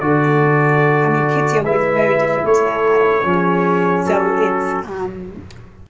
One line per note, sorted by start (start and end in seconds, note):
0.00 1.62 D3
0.00 1.63 F#4
0.00 1.63 A4
0.00 1.62 D5
1.62 2.43 G#3
1.62 3.23 E4
1.62 2.44 B4
1.62 2.45 E5
2.44 3.24 A3
2.44 3.25 A4
2.44 4.05 C#5
3.23 4.05 F3
3.23 4.85 C#4
3.23 4.05 G#4
4.05 4.86 F#3
4.05 4.86 F#4
4.05 4.86 A4